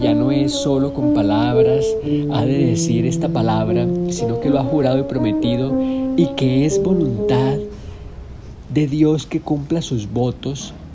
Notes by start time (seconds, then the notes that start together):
0.00 D4
0.50 C#4
0.99 D4
1.51 A3
2.02 D3
2.52 E3
3.66 F3
4.18 A#3
4.43 C4
4.63 C#4
5.16 D#4
5.42 C#4
5.68 C4
6.19 C#4
6.69 G3
7.16 G#3